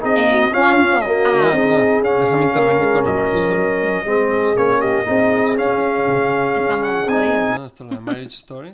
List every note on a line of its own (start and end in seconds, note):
0.00 0.52 C4
0.00 0.50 D#4
0.00 0.27 G#4
0.00 0.53 D#5
0.30 0.52 F#4
0.51 1.02 C#4
0.51 1.52 C#4
0.51 1.02 F4
0.51 1.01 F5
1.01 1.54 A#3
1.01 1.53 F#4
1.01 2.02 D#5
1.52 2.00 C4
1.52 2.04 D#4
1.52 2.53 G#4
2.00 2.51 C#4
2.00 4.05 C#4
2.00 3.04 F5
2.53 2.79 A#3
2.53 4.05 A#4
2.79 3.04 G#3
3.06 3.31 F#3
3.06 4.57 D#5
3.33 3.56 F3
3.56 4.05 F#3
4.05 4.55 G#3
4.05 4.55 C4
4.05 4.79 G#4
4.55 5.07 A#3
4.55 5.04 C#4
4.55 4.80 C#5
4.79 5.05 G4
4.79 5.56 D#5
5.04 5.58 C4
5.04 5.55 D#4
5.04 7.57 G#4
5.55 7.07 C#4
5.55 6.06 C#4
5.55 6.83 F5
6.06 6.57 C#3
6.57 7.06 C#4
6.83 7.08 F#5
7.06 7.56 C4
7.06 7.57 D#4
7.06 7.57 G#5